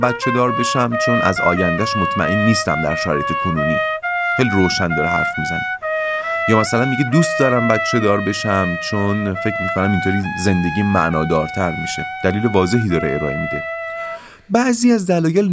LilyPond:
\new Staff \with { instrumentName = "trumpet" } { \time 4/4 \tempo 4 = 135 ais'8 c''8 cis''4 dis''4 f''8 dis''8 | cis''4 dis''4 f''8 dis''8 cis''4 | dis''4 f''4 fis''4 f''4 | fis''4 dis''4 e''4 fis''4 |
dis''4 e''4 dis''2~ | dis''4 e''4 fis''4 gis''4~ | gis''4 fis''2.~ | fis''4 e''2. | }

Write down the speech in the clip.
بچه دار بشم چون از آیندهش مطمئن نیستم در شرایط کنونی. خیلی روشن داره حرف می‌زنه. یا مثلا میگه دوست دارم بچه دار بشم چون فکر می‌کنم اینطوری زندگی معنادارتر میشه. دلیل واضحی داره ارائه میده. بعضی از دلایل